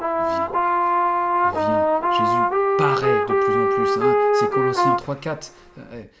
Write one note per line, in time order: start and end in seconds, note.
0.00 0.50 E4
0.53 1.53 F4
1.55 2.02 D#4
2.02 2.51 F4
2.51 3.01 G4
3.01 3.26 G#4
3.29 4.00 G4
4.00 4.50 G#4
4.50 4.75 G4
4.76 5.01 F4